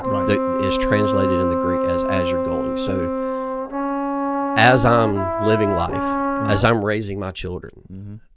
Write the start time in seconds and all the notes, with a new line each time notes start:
0.00 C4
3.69 C#4
5.14 E4
5.91 C#4